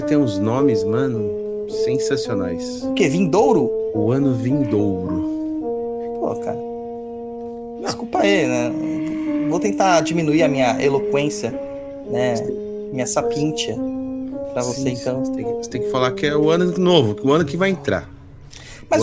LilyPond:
\new Staff \with { instrumentName = "tuba" } { \time 4/4 \tempo 4 = 107 d'4 a4 gis4 a4 | b4 c'4 a4 ais8 c'8 | d'8 ais8 dis'4 ais2~ | ais2~ ais8 dis'4.~ |
dis'8 d'4 dis'4 c'4 gis8~ | gis8 cis'4 gis2 ais8~ | ais8 c'4 cis'4. c'8 ais8 | gis8 g8 gis2 cis4 | }